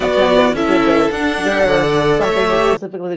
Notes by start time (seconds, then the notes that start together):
0.00 B3 F#4 D5
0.53 C#4 E4 A4 E5
1.11 D4 F#5
1.66 D3 A4 D5
2.20 A3 C#5 E5
2.48 G4